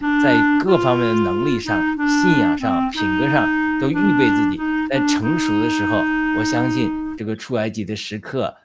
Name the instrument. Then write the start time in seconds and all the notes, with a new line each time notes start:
clarinet
0.01 D4
0.65 F4
1.64 D#4
1.96 D4
2.58 C4
2.94 D#4
3.91 D4
4.55 D#4
4.91 D4
5.20 D#4